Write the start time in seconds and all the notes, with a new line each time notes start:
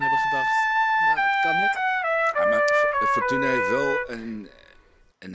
0.00 A5
1.16 G5
1.75 F#5
2.03 E5
2.34 D5
2.93 C#5
3.20 B4